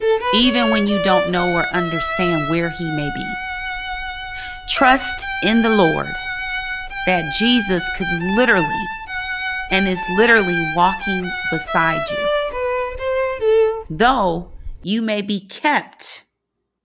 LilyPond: \new Staff \with { instrumentName = "violin" } { \time 4/4 \tempo 4 = 139 a'8 b'8 cis''4 d''4 fis''4 | e''2 fis''2~ | fis''2. e''8 fis''8 | g''2 fis''2 |
g''2 fis''8 g''8 a''4~ | a''4 fis''4. g''8 a''4 | g''4 a''8 g''8 fis''4 e''4 | d''4 b'4 c''4 a'4 | }